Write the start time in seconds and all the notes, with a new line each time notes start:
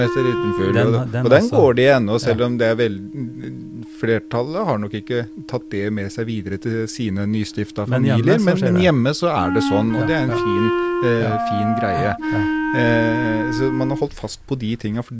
0.00 F4
0.89 D#4
9.38 C#4
9.86 D#4
10.29 F4
11.27 A#3
12.18 D#4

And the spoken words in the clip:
heter liten fugl. Den- og, den og den går det ennå, selv Ja. om det er veldig flertallet har nok ikke tatt det med seg videre til sine nystifta Men hjemme familier. Men, men hjemme så er det sånn, og Ja, det er en ja. fin, eh, Ja. fin greie. Eh, så man har holdt fast på de tinga, for